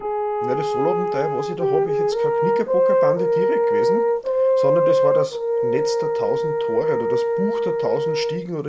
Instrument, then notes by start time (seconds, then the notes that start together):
horn
0.00 G#4
1.59 G4
1.85 G#4
2.11 A#4
2.66 C5
3.16 A#4
4.24 C5
5.31 A#4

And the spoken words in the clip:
Ja, das Solo-Abenteuer, was ich da habe, ich jetzt keine Knickerbockerbande direkt gewesen, sondern das war das Netz der tausend Tore oder das Buch der tausend Stiegen oder